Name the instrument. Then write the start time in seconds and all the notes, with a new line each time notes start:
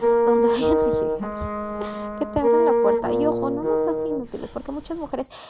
bassoon
0.00 A#3
0.58 D#3
1.20 G#3
2.41 A#3
3.01 A#2
3.61 D#3